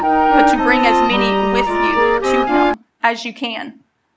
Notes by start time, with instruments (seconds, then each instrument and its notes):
0.00 bassoon D#4, clarinet D#4, oboe A#4, flute G5
0.29 bassoon D4
0.56 bassoon C4, oboe D#5, flute A5
0.82 clarinet F4
1.09 bassoon G3, clarinet G4, flute A#5
1.65 bassoon G#3, clarinet F4, oboe D5
1.94 bassoon A#3, clarinet G#4
2.19 bassoon C4, clarinet G4, oboe D#5, flute G#5
2.46 bassoon D4, clarinet F4, oboe F5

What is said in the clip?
but to bring as many with you to him as you can.